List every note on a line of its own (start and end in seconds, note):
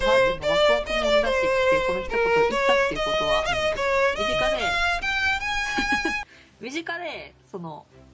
0.00 0.38 C5
0.42 0.84 D5
0.86 1.03 D#5
1.03 1.24 D5
1.24 2.07 C5
2.09 2.51 A#4
2.51 2.92 C#5
2.95 3.45 D#5
3.45 3.52 F5
3.52 3.73 D#5
3.76 4.15 C#5
4.15 4.57 D#5
4.59 5.01 F5
5.01 5.40 G5
5.40 6.23 G#5